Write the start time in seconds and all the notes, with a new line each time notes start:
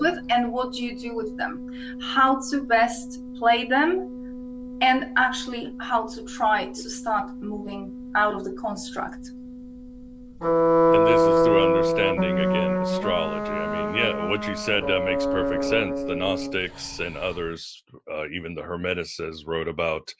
0.00 B3
10.40 E3
12.15 F#3
13.01 G#3
14.79 C#3